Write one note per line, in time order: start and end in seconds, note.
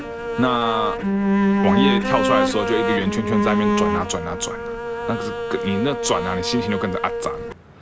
0.00 1.00 A#3
1.02 2.02 G3
2.03 2.50 C4
2.50 3.00 A#3
3.04 4.01 G#3
4.01 7.51 A#3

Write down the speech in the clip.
那网页跳出来的时候，就一个圆圈圈在那边转啊转啊转啊，那个是你那转啊，你心情就跟着啊杂了。